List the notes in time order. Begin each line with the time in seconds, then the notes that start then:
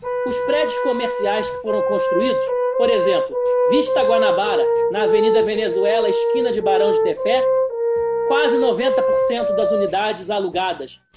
0.02 B4
1.66 C5
2.47 B4
2.72 C5
3.31 B4
3.85 C5
4.43 A#4
4.94 A4
5.52 A#4
6.59 A4
7.16 C5
7.69 A#4
8.79 C5
9.37 D5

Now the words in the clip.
Os prédios comerciais que foram construídos, por exemplo, Vista Guanabara, na Avenida Venezuela, esquina de Barão de Tefé, quase 90% das unidades alugadas,